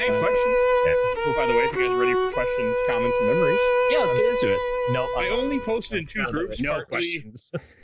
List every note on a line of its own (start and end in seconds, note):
0.00 1.15 B4
1.15 1.73 A#4
1.75 2.32 F#4
2.32 5.78 B4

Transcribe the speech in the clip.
I have questions. Yeah. Oh, by the way, if you guys are ready for questions, comments, and memories, yeah, let's um, get into it. Nope. I'm I only posted in two groups. No questions.